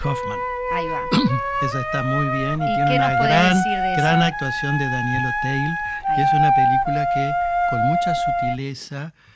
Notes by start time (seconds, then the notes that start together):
0.02 B4
1.28 C#5
1.71 D#5
2.59 F5
3.44 F#5
4.30 G#5
6.02 G5
6.84 F5